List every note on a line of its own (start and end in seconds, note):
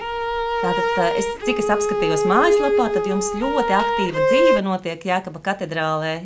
0.00 1.36 A#4
1.40 3.41 G#4
3.41 4.09 A#4
4.13 4.60 C5